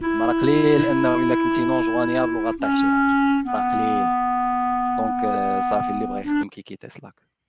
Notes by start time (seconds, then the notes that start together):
0.01 E4
2.58 C#4
3.43 B3
6.23 D4